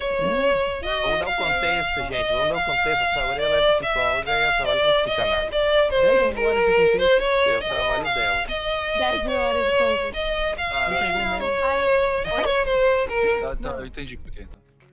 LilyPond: \new Staff \with { instrumentName = "violin" } { \time 4/4 \tempo 4 = 142 cis''2 dis''4 f''4~ | f''4 dis''4 f''2 | d''4 e''4 f''4 d''4 | dis''4 d''4 c''4 ais'4~ |
ais'8 c''8 cis''4 dis''4 f''4 | dis''2 cis''2 | dis''4 f''2 cis''4~ | cis''4 dis''8 cis''8 c''4 ais'4 | }